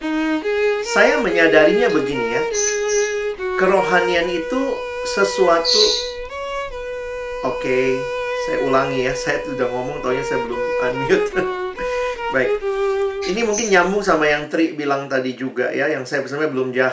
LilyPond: \new Staff \with { instrumentName = "violin" } { \time 4/4 \tempo 4 = 143 dis'4 gis'4 ais'4 gis'4~ | gis'4 ais'4 gis'2 | fis'4 ais'4 b'2~ | b'2. cis''4 |
b'1~ | b'1 | ais'4 b'4 ais'8 gis'8 fis'4 | b'4 ais'8 gis'8 g'2 | }